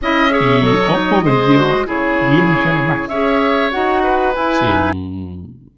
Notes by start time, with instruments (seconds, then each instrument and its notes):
0.01 bassoon C#4, clarinet E4, oboe D#5, flute E5
0.30 clarinet G#4, oboe C#5
0.60 bassoon F#3, clarinet A4, flute D#5
0.91 clarinet D#4
1.24 bassoon G#3, clarinet G#4, oboe C5
1.55 clarinet F#4
1.85 bassoon C#3, clarinet E4, oboe G#4, flute C#5
3.08 bassoon C#4, clarinet G#4, oboe C#5, flute E5
3.71 bassoon D#4, clarinet F#4, flute F#5
4.03 oboe B4
4.34 clarinet E4, bassoon E4, flute G#5
4.64 clarinet D#4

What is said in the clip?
y Oppo vendió 10 millones más. Sí, un...